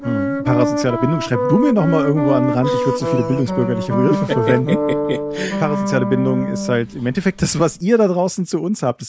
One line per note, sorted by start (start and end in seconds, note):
0.00 0.43 C#4
0.43 0.87 D4
0.87 1.30 E4
1.31 1.74 B3
1.76 2.14 C#4
2.14 2.57 D4
2.60 2.99 B3
2.99 3.42 E3
3.46 3.88 F#3
3.88 4.28 G3
4.28 4.60 A3
4.65 5.49 D3
5.49 6.78 G3